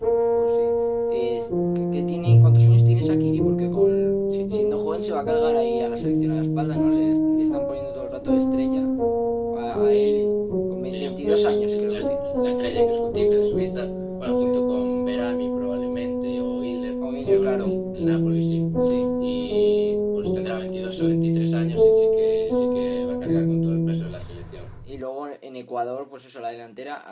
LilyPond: \new Staff \with { instrumentName = "tuba" } { \time 4/4 \tempo 4 = 80 ais2 f4 ais,4 | dis8 f8 g4 gis4 ais4 | dis4 dis'4 cis'4 c'4 | ais4 gis4 fis4 gis4 |
cis'8 b8 ais8 gis8 fis4 b4~ | b2. g8 fis8 | e4 b4 gis4 fis4 | e4 a4 b4 e4 | }